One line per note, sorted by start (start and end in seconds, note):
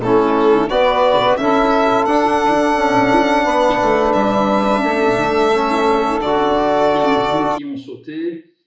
0.00 0.69 A3
0.00 0.69 C#4
0.00 0.69 E4
0.00 0.69 A4
0.69 1.38 B3
0.69 1.38 F#4
0.69 1.38 B4
0.69 1.36 D5
1.36 2.06 C#4
1.36 2.08 E4
1.36 3.43 A4
1.36 2.05 E5
2.05 2.75 D4
2.05 5.53 D4
2.05 4.12 F#5
2.76 3.45 C#4
3.43 3.80 B3
3.43 4.81 B4
3.81 4.14 A3
4.12 4.83 G3
4.12 6.19 E5
4.83 6.19 A3
4.83 7.58 A4
5.54 6.23 C#4
6.19 7.57 D3
6.19 7.58 F#4
6.19 7.58 D5